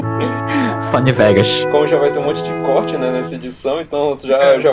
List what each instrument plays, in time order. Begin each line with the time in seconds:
0.00 tuba A2, trombone C#4, horn E4, trumpet A4
1.11 tuba D#3, trombone B3, horn F#4, trumpet B4
2.22 tuba E3, horn E4, trumpet G#4